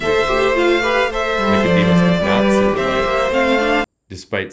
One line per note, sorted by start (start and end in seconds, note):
0.00 1.37 A3
0.00 0.27 A4
0.00 0.82 C5
0.00 0.55 E5
0.27 0.54 G4
0.54 0.81 F4
0.54 1.12 F5
0.82 1.10 G4
0.82 1.09 B4
1.10 2.22 A4
1.10 2.20 C5
1.10 1.65 E5
1.37 1.65 G3
1.65 2.20 F3
1.65 2.75 D5
2.20 2.75 G3
2.20 3.30 G4
2.20 2.76 B4
2.76 3.03 C4
2.76 3.84 C5
2.76 3.31 E5
3.03 3.30 A#3
3.30 3.84 A3
3.30 3.57 C4
3.30 3.84 F5
3.59 3.84 D4